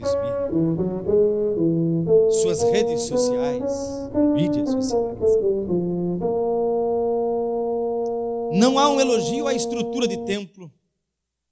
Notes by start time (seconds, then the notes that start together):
0.02 C#4
0.51 E3
0.77 F#3
1.07 G#3
1.56 E3
2.06 A3
2.58 A#3
3.11 B3
3.59 C#4
4.14 D4
4.66 C4
4.89 A#3
5.20 A3
5.41 G3
5.68 F3
6.20 A#3